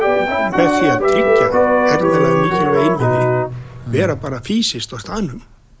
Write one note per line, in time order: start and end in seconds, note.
0.00 0.28 B3
0.00 0.25 G4
0.00 0.26 D5
0.00 0.50 G5
0.27 0.53 C#4
0.27 0.52 E4
0.27 0.52 E5
0.52 0.98 D4
0.52 1.00 F#4
0.52 0.75 D5
0.52 1.01 F#5
0.75 1.00 C#5
0.98 1.23 G3
0.98 1.50 G4
0.98 2.49 B4
0.98 1.52 E5
1.25 1.50 A3
1.51 1.99 B3
1.51 2.00 F#4
1.51 2.02 D5
1.99 2.49 E3
1.99 2.50 G4
1.99 2.99 C#5
2.50 2.99 F#3
2.50 2.74 F#4
2.50 3.00 A#4
2.74 2.99 E4
2.99 3.48 B2
2.99 3.51 D#4
2.99 3.51 F#4
2.99 3.48 B4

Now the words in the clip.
Með því að tryggja hernalega mikilvæg innviði, vera bara fysiskt á stanum,